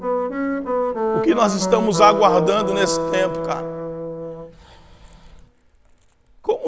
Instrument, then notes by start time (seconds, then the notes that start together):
bassoon
0.00 B3
0.29 C#4
0.64 B3
0.93 A3
1.28 G#3
1.58 F#3
1.91 E3
2.23 D#3
2.56 E3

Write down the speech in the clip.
O que nós estamos aguardando nesse tempo, cara? Como